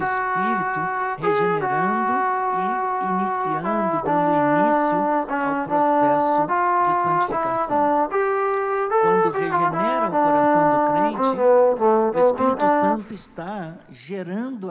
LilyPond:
\new Staff \with { instrumentName = "trombone" } { \time 4/4 \tempo 4 = 148 fis'2. gis'4 | fis'1~ | fis'4 e'4 d'2~ | d'4 cis'4 d'2 |
f'2 e'4 d'4 | g'2 a'4 g'8 f'8 | e'4 d'2~ d'8 c'8 | b4 a4 b8 c'8 d'4 | }